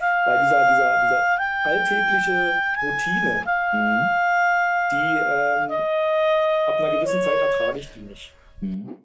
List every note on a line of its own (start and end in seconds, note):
0.00 1.38 F5
1.38 2.75 G5
2.75 3.44 G#5
3.45 5.68 F5
5.68 7.05 D#5
7.05 7.74 C#5